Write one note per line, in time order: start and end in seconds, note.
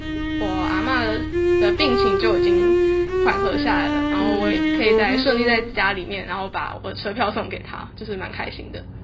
0.00 1.31 D#4
1.32 1.76 F4
1.78 2.20 G4
2.20 3.08 F4
3.08 3.30 F#4
3.30 3.51 G4
3.51 4.39 D4
4.39 4.82 D#4
4.82 5.04 A3
5.06 5.26 C4
5.26 5.70 A#3